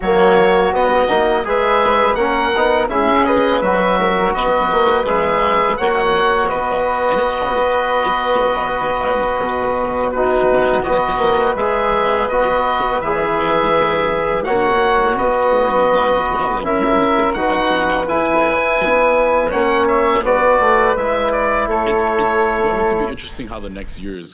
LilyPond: <<
  \new Staff \with { instrumentName = "oboe" } { \time 4/4 \tempo 4 = 83 cis''4 dis''4 e''4 fis''4 | e''8 dis''8 e''4 dis''4 e''4 | fis''4 dis''2.~ | dis''2 b'4 dis''4 |
e''4 dis''4 e''2 | fis''4 dis''2 e''4 | fis''4 gis''2 fis''8 e''8 | d''4 e''8 d''8 cis''2 | }
  \new Staff \with { instrumentName = "flute" } { \time 4/4 fis'2 b'4 ais'4 | gis'8 b'4 ais'8 b'2 | cis''4 b'2.~ | b'2 fis'4 b'4~ |
b'1 | cis''4 b'2 ais'4 | b'2. cis''4 | b'2 a'2 | }
  \new Staff \with { instrumentName = "trombone" } { \time 4/4 ais4 b8 dis'8 gis'4 cis'8 dis'8 | e'8 gis'8 fis'2 gis'4 | fis'1~ | fis'2 dis'4 fis'4 |
gis'4 fis'4 gis'2 | fis'2. e'4 | fis'4 e'2 cis'4 | fis'4 e'2. | }
  \new Staff \with { instrumentName = "bassoon" } { \time 4/4 fis4 b8 ais8 gis4 ais8 b8 | cis'4 fis4 b8 ais8 gis4 | ais4 b2.~ | b4 b,2 b8 ais8 |
gis4 b4 e2 | ais4 b2 cis'4 | dis'4 e'4 b4 ais4 | b8 a8 gis4 a2 | }
>>